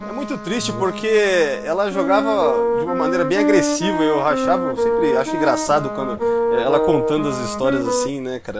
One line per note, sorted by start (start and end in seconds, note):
0.00 1.90 G#3
1.90 2.37 C#4
2.39 2.85 A#3
2.85 3.33 C4
3.33 3.79 D4
3.79 4.27 D#4
4.27 4.75 C4
4.75 5.23 A#3
5.25 5.70 D#4
5.70 6.17 G#3
6.18 6.66 A#3
6.66 7.13 D#3
7.16 7.61 G#3
7.61 7.83 C#4
7.83 8.07 B3